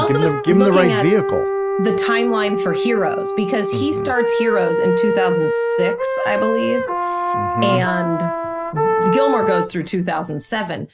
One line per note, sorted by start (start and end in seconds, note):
0.00 0.44 G#4
0.44 4.13 G4
4.13 5.97 A#4
5.97 6.87 C5
6.87 7.80 F4
7.84 8.75 E4
8.75 9.68 A4